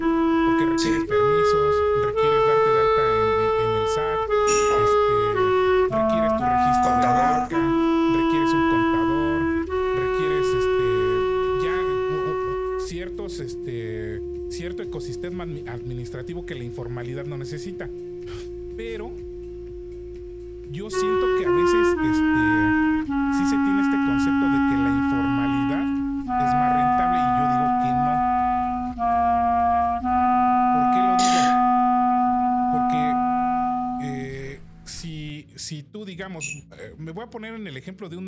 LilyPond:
\new Staff \with { instrumentName = "clarinet" } { \time 4/4 \tempo 4 = 56 e'4 gis'4 a'2 | gis'4 fis'8 a8 b4 e'4~ | e'4 fis'2. | f'1~ |
f'2.~ f'8 fis'8 | f'8 dis'4 cis'2~ cis'8~ | cis'8 b2~ b8 ais4 | b1 | }